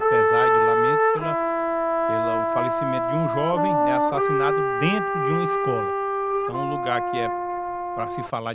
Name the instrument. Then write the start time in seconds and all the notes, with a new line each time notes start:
trombone
0.00 A4
1.20 E4
3.54 D4
4.16 G4
6.52 F4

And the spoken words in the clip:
pesar e de lamento pela, pela o falecimento de um jovem né, assassinado dentro de uma escola. Então, um lugar que é para se falar